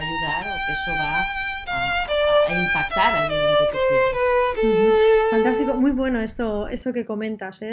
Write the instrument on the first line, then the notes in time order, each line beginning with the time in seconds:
violin
0.00 A#5
0.42 G5
1.66 F5
2.07 D5
2.48 G5
2.90 E5
3.29 D5
3.73 C5
4.13 B4
4.56 A4